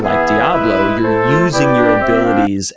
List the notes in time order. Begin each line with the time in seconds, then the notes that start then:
0.00 E3 B3 G#4 E5
0.50 G#3 E4 B4
1.01 A3 A4 C5
1.24 F4
1.50 B3 E4 G4 D5
1.73 D4
1.98 C4 E5
2.23 D4 F5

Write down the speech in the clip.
like Diablo, you're using your abilities